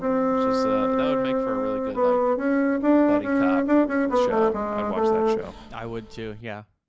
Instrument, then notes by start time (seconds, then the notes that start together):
bassoon
0.00 C4
1.94 B3
2.36 C#4
2.82 D4
3.22 C#4
3.66 D4
3.87 C#4
4.09 B3
4.29 A3
4.53 G#3
4.94 A3